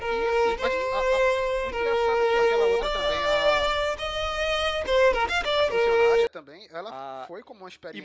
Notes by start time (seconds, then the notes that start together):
0.00 A#4
0.57 C5
1.72 A#4
2.82 D5
3.98 D#5
4.86 C5
5.13 A#4
5.29 F5
5.44 D5
5.70 A#4